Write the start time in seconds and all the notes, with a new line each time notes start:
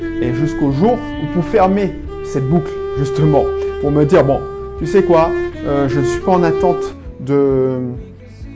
0.00 E4
0.69 D4
2.07 G4
4.83 F4
5.53 D#4
5.88 F4
6.20 G4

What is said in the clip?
Et jusqu'au jour où pour fermer cette boucle, justement, pour me dire, bon, tu sais quoi, euh, je ne suis pas en attente de.